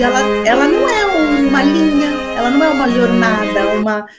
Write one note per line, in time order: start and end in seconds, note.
0.00 0.46 G#3
0.00 0.49 G#4
0.00 0.47 C5
0.00 0.48 D#5
0.46 0.68 C#4
0.46 0.96 F4
0.46 0.94 G#4
0.46 0.72 C#5
0.68 0.92 C4
0.68 0.96 D#5
0.94 1.19 A#3
0.94 1.91 A#4
0.94 1.89 C#5
0.94 1.42 F5
1.19 1.43 G#3
1.42 1.91 G3
1.42 2.38 D#5
1.89 2.39 C4
1.89 2.86 G#4
1.89 2.61 D#5
2.39 2.87 C#4
2.39 2.87 F5
2.64 3.35 C#5
2.86 3.35 F#3
2.86 3.10 A#4
2.86 3.83 D#5
3.13 3.37 F#4
3.35 3.83 G#3
3.35 3.60 D#4
3.35 3.83 C5
3.60 3.71 E4
3.72 3.83 F#4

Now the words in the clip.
ela, ela não é uma linha, ela não é uma jornada, uma,